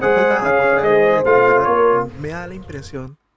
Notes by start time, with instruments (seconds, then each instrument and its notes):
0.00 tuba G#3, trombone G#4, horn C5, trumpet F#5
0.42 tuba C#4, horn C#5, trumpet F5
0.81 tuba G#3, horn C5, trumpet D#5
1.25 tuba A3, trombone F4, trumpet F5
1.63 tuba A#3, horn A#4, trumpet C#5